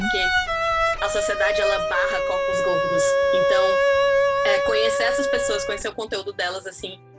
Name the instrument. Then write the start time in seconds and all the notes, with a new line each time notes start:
violin
0.00 F#5
0.47 E5
0.98 D#5
1.93 C#5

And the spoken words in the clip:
Porque a sociedade, ela barra corpos gordos. Então, é, conhecer essas pessoas, conhecer o conteúdo delas, assim,